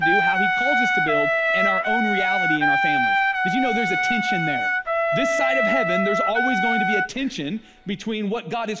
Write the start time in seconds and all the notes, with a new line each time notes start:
0.00 G5
0.35 F#5
1.07 E5
1.83 F#5
2.60 G5
3.33 F#5
4.85 E5
6.34 F#5